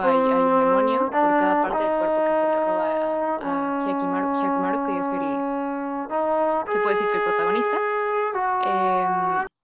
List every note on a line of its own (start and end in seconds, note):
0.02 1.12 C4
1.12 1.68 D4
1.72 3.41 D#4
3.41 6.09 C#4
6.09 6.66 D#4
6.66 8.33 G#4
8.33 9.47 F#4